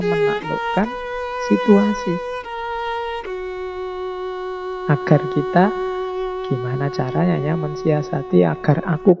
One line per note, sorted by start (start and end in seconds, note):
0.00 0.41 G#4
0.42 0.83 A#4
0.84 2.43 B4
2.43 3.24 A#4
3.25 9.13 F#4